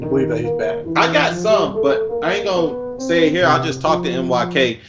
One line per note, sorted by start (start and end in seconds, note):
0.00 0.43 D#3
0.43 0.85 A#3
0.85 1.27 E3
1.29 1.48 F3
1.48 1.69 G3
1.74 2.09 A3
2.09 2.51 A#3
2.56 2.97 B3
2.97 3.40 C4
3.41 3.84 C3
3.85 4.69 F3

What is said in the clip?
to believe that he's bad. I got some, but I ain't gonna say it here. I'll just talk to MYK.